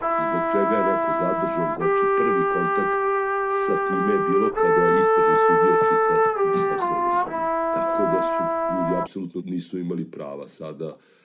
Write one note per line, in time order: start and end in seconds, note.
0.01 1.80 E4
1.80 4.52 G4
4.55 6.36 A4
6.36 6.80 G4
6.80 7.26 F4
7.26 9.07 E4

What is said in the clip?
zbog čega je neko zadržan, znači prvi kontakt sa time bilo kada istražni sudija čita osnovno sumnje. Tako da su ljudi apsolutno nisu imali prava sada